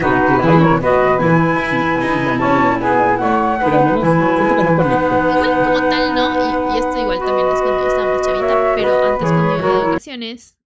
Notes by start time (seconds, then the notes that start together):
0.00 B3 D#4 F#4 B4
0.39 E3 E4 G#4
0.59 A#4 C#5
0.79 B3 F#4 B4 D#5
1.18 E3 E4 G#5
1.56 E4
2.00 D#4
2.38 C#4 C#5 A5
2.79 B3 G#4 G#5
3.16 A3 C#5 F#5
3.60 B3 D#4 B4
4.00 E3 E4 G#5
4.19 F#3
4.41 G#3
4.61 E3
4.77 B3 D#4 F#5
7.17 F#4 D#5
8.38 A#3 C#5 E5
8.77 B3 B4 D#5
9.18 E3 G#4 C#5
9.58 F#3 F#4 A#4
9.81 E4